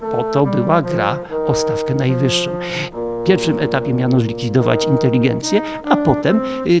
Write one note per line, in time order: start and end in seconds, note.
0.00 0.42 A3
0.44 0.82 G3
0.82 1.23 F3
1.28 2.06 D#3
2.06 2.89 F3
2.92 4.58 A#2
4.58 5.41 D#3
5.41 5.83 D#4
5.83 6.25 D4
6.27 6.68 C4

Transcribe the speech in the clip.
po to była gra o stawkę najwyższą pierwszym etapie miano zlikwidować inteligencję, a potem y,